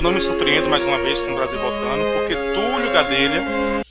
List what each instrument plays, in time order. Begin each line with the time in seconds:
0.00 cello C#4, viola F4, violin G#4 C#5
0.38 cello C4
0.76 cello A#3, violin A#4
1.17 violin C#5
1.53 cello G#3, viola G#4, violin D#5
1.92 violin C5
2.29 cello C#4, violin C#5 F5
2.70 cello C4
3.06 cello A#3, viola C#4
3.45 cello G#3, violin C5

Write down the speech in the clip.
não me surpreendo mais uma vez com o Brasil votando, porque Túlio Gadelha